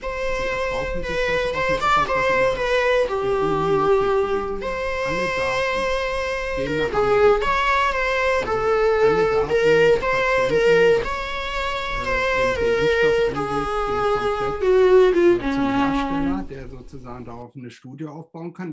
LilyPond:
\new Staff \with { instrumentName = "viola" } { \time 4/4 \tempo 4 = 117 c''2 b'4 c''8 d''8 | c''4 b'4 g'2~ | g'4 c''2.~ | c''4 ais'8 gis'4 cis''4 c''8~ |
c''8 a'2 ais'4 c''8~ | c''8 ais'4 cis''2 c''8~ | c''8 ais'4. gis'2~ | gis'8 fis'4 f'8 cis'2 | }